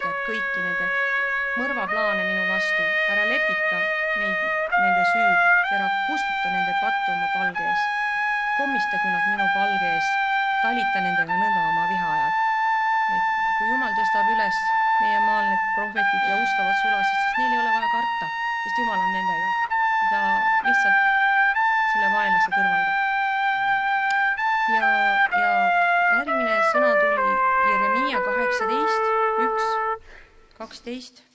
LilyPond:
\new Staff \with { instrumentName = "trumpet" } { \time 4/4 \tempo 4 = 64 cis''2 dis''2~ | dis''4 f''4 g''2 | gis''2 g''2 | a''1~ |
a''4 g''4. a''8 ais''4~ | ais''4 a''4 g''4 a''4 | g''2 a''8 g''8 f''4 | e''8 d''8 c''4 b'8 a'4. | }